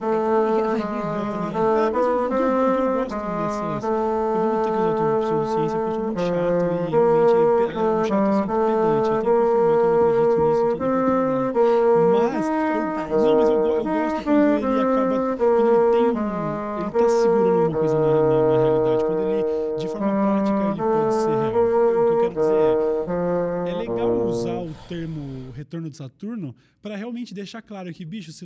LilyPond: \new Staff \with { instrumentName = "bassoon" } { \time 4/4 \tempo 4 = 78 a4 gis4 a8 b8 c'4 | gis4 a2. | f4 ais4 a8 g8 a4 | ais2 c'4 ais4 |
dis'4 dis4 dis'8 d'8 c'4 | ais4 gis4 ais4 dis4~ | dis2 g4 a4 | ais4 dis4 f4 ais,4 | }